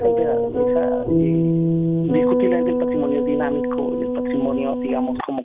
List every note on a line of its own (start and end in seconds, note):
0.00 0.52 A#3
0.54 1.06 B3
1.07 2.08 E3
2.08 5.18 B3